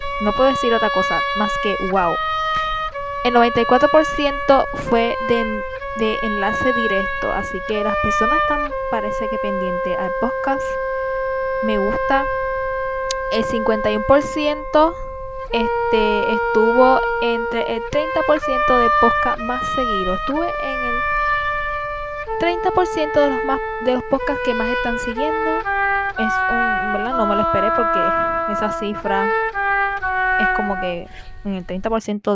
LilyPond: \new Staff \with { instrumentName = "oboe" } { \time 4/4 \tempo 4 = 62 cis''2 dis''4 cis''4~ | cis''4 c''4 cis''2 | d''4 c''2.~ | c''1 |
ais'2~ ais'8 c''8 d''4 | dis''4 d''2 a'4~ | a'4 b'4 a'8 g'8 fis'4 | e'2 a'8 g'8 fis'4 | }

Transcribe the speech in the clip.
No puedo decir otra cosa más que wow. El 94% fue de, de, enlace directo, así que las personas están, parece que pendientes al podcast. Me gusta. El 51% este, estuvo entre el 30% de podcast más seguido. Estuve en el 30% de los, más, de los podcasts que más están siguiendo. Es un, ¿verdad? No me lo esperé porque esa cifra es como que en el 30%